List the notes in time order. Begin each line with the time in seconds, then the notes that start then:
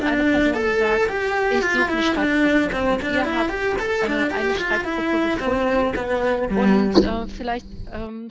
0.00 D4
0.53 A4
1.08 G4
1.61 F4
1.88 E4
2.15 D4
2.72 C4
3.01 D4
3.24 E4
3.49 G4
3.79 A4
4.07 D4
4.30 G4
4.58 F4
4.84 E4
5.39 C4
5.95 B3
6.48 G3